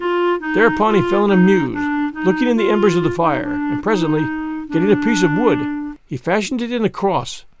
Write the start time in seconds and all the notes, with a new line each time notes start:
0.00 F4
0.39 D#4
0.85 F4
1.26 D#4
1.71 D4
2.12 D#4
2.54 F4
3.21 D#4
3.41 D4
3.82 D#4
4.67 D4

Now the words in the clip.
Thereupon he fell in a muse, looking in the embers of the fire, and presently, getting a piece of wood, he fashioned it in a cross,